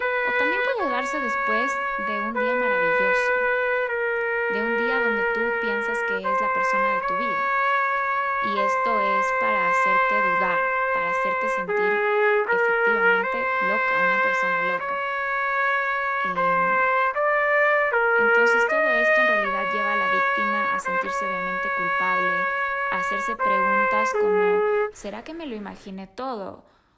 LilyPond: \new Staff \with { instrumentName = "trumpet" } { \time 4/4 \tempo 4 = 77 b'4 cis''2 b'4~ | b'4 ais'2. | c''4 cis''2 c''4~ | c''2. gis'4 |
ais'4 c''2 cis''4~ | cis''4 c''4 d''4 ais'4 | dis''4 cis''4.~ cis''16 c''16 cis''4~ | cis''2 c''4 gis'4 | }